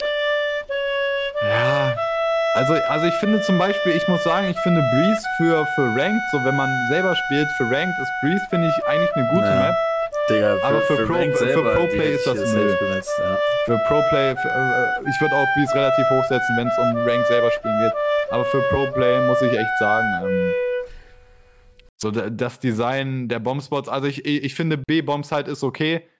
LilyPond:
\new Staff \with { instrumentName = "clarinet" } { \time 4/4 \tempo 4 = 92 d''4 cis''4 d''4 e''4~ | e''4 d''2 e''4 | fis''1~ | fis''4 e''8 d''8 e''4. d''8 |
cis''4 b'2 cis''4 | d''4 e''4 fis''4 g''4 | e''4 fis''8 e''8 d''4 e''8 d''8 | cis''4 d''4 fis''4 b'4 | }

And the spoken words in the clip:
ja, also, also ich finde zum Beispiel, ich muss sagen, ich finde Breeze für, für Ranked, so wenn man selber spielt, für Ranked ist Breeze, finde ich, eigentlich eine gute ja. Map. Digga, für, aber für, für Pro, selber, für Pro Play ist das Müll. Gesetzt, ja. Für Pro Play, für, äh, ich würde auch Breeze relativ hochsetzen, wenn es um Ranked selber spielen geht. Aber für Pro Play muss ich echt sagen, ähm, so das Design der Bombspots, also ich, ich finde B-Bombs halt ist okay.